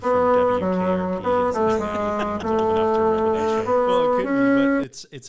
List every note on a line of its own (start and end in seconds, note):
0.02 0.60 B3
0.60 1.20 F#3
1.23 1.53 B3
1.53 1.78 A3
1.78 2.39 G#3
2.42 3.64 A3
3.64 4.23 B3
4.23 4.83 C#4